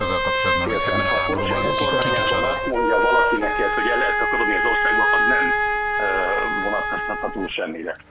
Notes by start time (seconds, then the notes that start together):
0.00 C5
0.68 C#5
1.37 C5
2.74 A#4
3.40 G#4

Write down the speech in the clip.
azzal kapcsolatban, hogy ebben a háborúban ki, ki kicsoda. Azt mondja valaki neked, hogy el lehet akarodni az országba, az nem vonatkoztatható semmire.